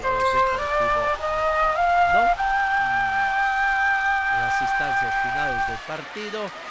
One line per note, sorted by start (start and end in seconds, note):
0.02 0.58 C5
0.58 1.17 D5
1.19 1.75 D#5
1.75 2.35 F5
2.36 5.78 G5